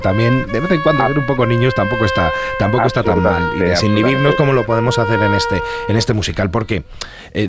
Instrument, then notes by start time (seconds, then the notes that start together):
oboe
0.00 C5
0.47 C#5
1.40 C5
3.03 A#4
3.77 C5
4.68 A#4